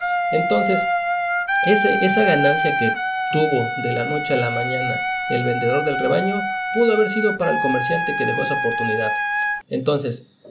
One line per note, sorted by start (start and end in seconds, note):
0.00 1.47 F5
1.47 2.95 G5
2.95 7.39 F#5
7.40 9.61 G#5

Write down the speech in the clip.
Entonces ese, esa ganancia que tuvo de la noche a la mañana el vendedor del rebaño pudo haber sido para el comerciante que dejó esa oportunidad entonces,